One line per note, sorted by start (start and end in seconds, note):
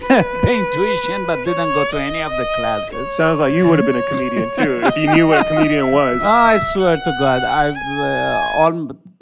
0.01 1.45 B4
1.45 1.91 C#5
1.91 2.88 D#5
2.92 4.85 C#5
4.85 5.80 D#5
5.80 6.77 E5
6.79 7.74 F#5
7.74 8.68 G#5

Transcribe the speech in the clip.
paying tuition, but didn't go to any of the classes. Sounds like you would have been a comedian too if you knew what a comedian was. I swear to God, I've uh, all